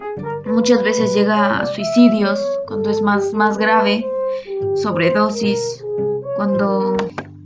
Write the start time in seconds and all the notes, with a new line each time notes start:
0.00 G#4
0.22 A#4
0.45 B4
1.33 C#5
1.56 D5
1.78 E5
2.22 C#5
2.68 A4
3.11 G4
3.33 A4
3.55 B4
3.99 C5
4.45 G4
4.88 C5
5.32 A#4
5.79 G#4
6.22 C#5
6.44 C5
6.65 A#4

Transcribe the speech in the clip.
muchas veces llega a suicidios cuando es más, más grave, sobredosis, cuando